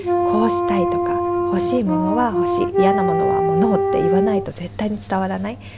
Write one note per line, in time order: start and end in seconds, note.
0.00 1.79 F4
1.82 2.27 D#4
2.28 2.70 F4
2.70 4.49 G4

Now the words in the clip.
こうしたいとか欲しいものは欲しい嫌なものはもうノーって言わないと絶対に伝わらない。